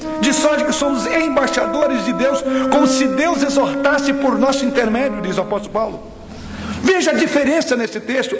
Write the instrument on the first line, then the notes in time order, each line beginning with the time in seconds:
bassoon
0.00 D#4
0.80 E4
2.43 C4
3.22 C#4
4.85 G#3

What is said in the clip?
de sorte que somos embaixadores de Deus, como se Deus exortasse por nosso intermédio, diz o apóstolo Paulo. Veja a diferença nesse texto.